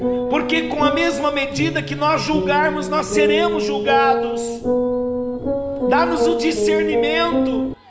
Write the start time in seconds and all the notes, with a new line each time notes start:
0.00 B3
0.81 C#4
1.56 C#3
2.31 F#3
3.10 G#3
3.85 A#3
4.64 B3
5.44 C#4
5.80 B3
6.16 A#3
6.55 G#3
6.91 A#3
7.31 C4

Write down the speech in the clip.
porque com a mesma medida que nós julgarmos, nós seremos julgados. Dá-nos o discernimento